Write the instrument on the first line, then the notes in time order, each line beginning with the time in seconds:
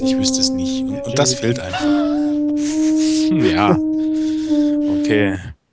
tuba
0.00 C4
0.89 C#4
1.80 D4
2.67 D#4
4.47 D4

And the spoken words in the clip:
Ich wüsste es nicht. Und, und das fehlt einfach. ja. Okay.